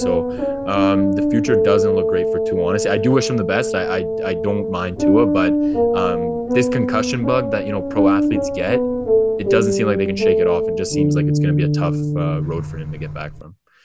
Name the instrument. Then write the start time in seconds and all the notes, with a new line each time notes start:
tuba
0.00 B3
0.38 C#4
0.73 D4
1.45 A3
4.99 D4
5.74 A#3
6.47 B3
7.23 C#4
7.94 D4
8.33 C#4
8.68 B3
9.05 A3
9.45 G3
10.19 A3
10.91 D3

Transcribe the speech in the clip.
So um, the future doesn't look great for Tua. Honestly, I do wish him the best. I I, I don't mind Tua, but um, this concussion bug that you know pro athletes get, it doesn't seem like they can shake it off, and just seems like it's going to be a tough uh, road for him to get back from.